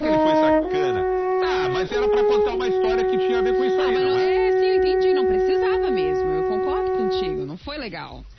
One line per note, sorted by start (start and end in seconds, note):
0.01 0.62 D#4
0.62 1.88 F#4
1.90 2.51 G#4
2.51 7.51 F#4